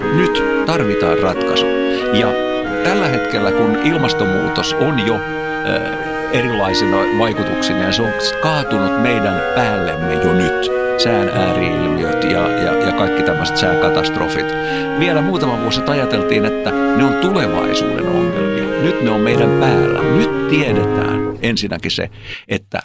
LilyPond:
<<
  \new Staff \with { instrumentName = "clarinet" } { \time 4/4 \tempo 4 = 90 gis'8 ais'8 b'4 cis''4 dis''4 | f''4. fis''4. g''4~ | g''4. gis''8 ais''4 gis''4~ | gis''4 f''2 fis''4 |
dis''2 f''4. fis''8~ | fis''4 g''2 dis''4~ | dis''4 f''4 dis''4 cis''4 | c''4 ais'2 gis'4 | }
  \new Staff \with { instrumentName = "clarinet" } { \time 4/4 dis'4 gis'4 fis'2 | b'4 ais'2.~ | ais'2. dis''4 | c''4 cis''2. |
b'4 fis'4 b'4 ais'4~ | ais'2. gis'4~ | gis'2.~ gis'8 ais'8~ | ais'8 gis'4. g'4 dis'4 | }
  \new Staff \with { instrumentName = "viola" } { \time 4/4 b8 cis'8 dis'4 cis'4 b8 dis'8~ | dis'4 d'4 dis'2~ | dis'2 f'4 dis'4 | gis'2. fis'4~ |
fis'8 f'8 dis'8 d'8 dis'4 d'4 | dis'2 cis'4 c'4~ | c'4 cis'4 dis'4 f'8 dis'8~ | dis'4 f'4 dis'8 cis'8 c'4 | }
  \new Staff \with { instrumentName = "double bass" } { \time 4/4 gis2 ais4 b4 | gis4 ais4 dis2~ | dis4 dis'4 d'4 c'4 | gis4 cis'4 b4 ais4 |
b4 b,4 ais8 gis8 ais4 | dis2. gis4~ | gis4 cis'4 c'4 f8 g8 | gis4 cis4 dis4 gis,4 | }
>>